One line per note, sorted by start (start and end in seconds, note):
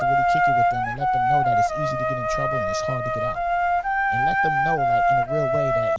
0.00 0.71 F5
0.71 0.83 F#5
0.83 0.95 G#5
0.98 1.44 F#5
1.44 1.68 F5
1.68 3.34 D#5
3.34 3.82 F5
3.82 4.77 G5
4.77 5.25 F5
5.26 5.96 E5